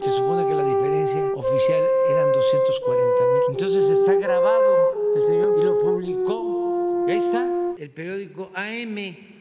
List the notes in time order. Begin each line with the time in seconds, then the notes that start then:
0.00 G4
1.41 C5
2.82 B4
3.54 G4
4.24 C5
4.93 G#4
6.01 F#4
6.37 F4